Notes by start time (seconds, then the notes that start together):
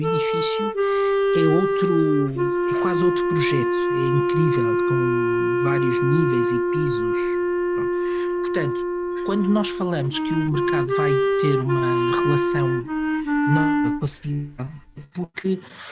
0.00 A4
0.74 G4
2.35 F4
10.11 D#4
10.51 F4
10.86 G4
11.65 F4
12.84 D#4
13.23 D4